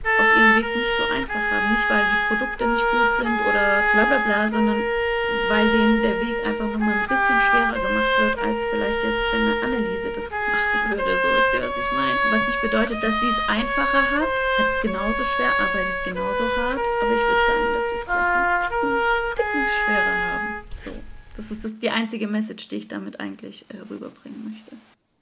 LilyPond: \new Staff \with { instrumentName = "oboe" } { \time 4/4 \tempo 4 = 93 a'4 ais'4 gis'2 | ais'4 gis'2 ais'4~ | ais'2~ ais'8 gis'8 g'4 | c''4 ais'2. |
gis'4 c''4 cis''2 | dis''4 cis''4 c''4 cis''4~ | cis''4 b'4 ais'2 | f'4 ais'4 gis'2 | }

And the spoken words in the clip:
auf ihrem Weg nicht so einfach haben. Nicht, weil die Produkte nicht gut sind oder bla bla bla, sondern weil denen der Weg einfach nochmal ein bisschen schwerer gemacht wird, als vielleicht jetzt, wenn eine Anneliese das machen würde. So wisst ihr, was ich meine? Was nicht bedeutet, dass sie es einfacher hat, hat genauso schwer, arbeitet genauso hart, aber ich würde sagen, dass wir es vielleicht einen Ticken, Ticken schwerer haben. So. Das ist das, die einzige Message, die ich damit eigentlich äh, rüberbringen möchte.